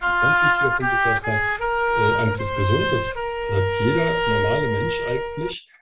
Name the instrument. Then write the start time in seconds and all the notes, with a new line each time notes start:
oboe
0.01 F4
0.80 G4
1.22 G#4
1.59 A#4
2.38 C5
3.15 A#4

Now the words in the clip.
Ein ganz wichtiger Punkt ist erstmal, äh, Angst ist gesund. Das hat jeder normale Mensch eigentlich.